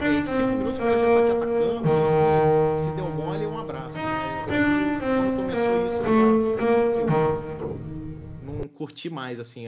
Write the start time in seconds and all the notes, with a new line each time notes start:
0.00 D4
0.26 C4
0.79 A#3
1.84 D#3
3.95 D#4
4.49 D4
5.00 C4
5.52 A#3
6.06 A3
6.59 A#3
7.08 D#3